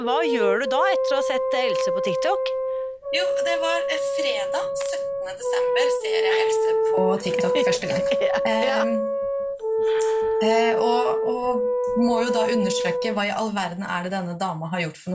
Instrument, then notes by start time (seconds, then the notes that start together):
horn
0.00 A#4
0.63 C5
3.02 C#5
5.41 B4
6.00 A4
7.20 B4
7.81 C#5
9.59 A4
11.42 B4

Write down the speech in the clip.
Hva gjør du da etter å ha sett Else på TikTok? Jo, det var fredag 17. desember ser jeg Else på TikTok første gang. ja, ja. Um, Eh, og, og, må jo da undersøke hva i all verden er det denne dama har gjort for